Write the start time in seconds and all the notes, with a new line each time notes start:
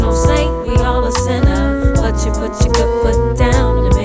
0.00 E3
0.66 B3
1.36 C#4
2.02 G#3
2.68 A#3
3.36 B3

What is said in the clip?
no saint, we all a sinner. But you put your good foot down